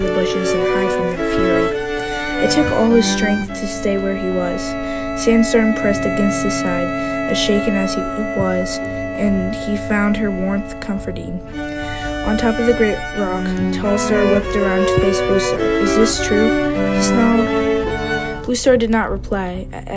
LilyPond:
<<
  \new Staff \with { instrumentName = "violin" } { \time 4/4 \tempo 4 = 104 d''2 e''4 fis''4~ | fis''4 g''4 e''2~ | e''1~ | e''1~ |
e''1 | fis''1 | e''8 d''8 cis''4 d''4 e''4 | fis''4 e''2 fis''4 | }
  \new Staff \with { instrumentName = "violin" } { \time 4/4 a'4 b'4 a'2 | b'2 a'2~ | a'1~ | a'1~ |
a'1~ | a'1 | b'4 cis''4. b'8 a'8 g'8 | fis'4 b'4 a'2 | }
  \new Staff \with { instrumentName = "viola" } { \time 4/4 fis'2 e'4 d'4~ | d'2 cis'2~ | cis'1~ | cis'1~ |
cis'1 | d'2.~ d'8 cis'8 | b4 fis'2 e'4 | d'2 cis'4 a4 | }
  \new Staff \with { instrumentName = "cello" } { \time 4/4 d'8 cis'8 b4 cis'4 d'4 | b4 g4 a2~ | a1~ | a1~ |
a1 | d'2. fis4 | gis4 ais4 b4 cis'4 | d'4 g4 a4 d4 | }
>>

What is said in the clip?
the bushes and hide from their fury. It took all his strength to stay where he was. Sandstorm pressed against his side, as shaken as he was, and he found her warmth comforting. On top of the great rock, Tall Star whipped around to face Blue Star. Is this true? He snarled. Blue Star did not reply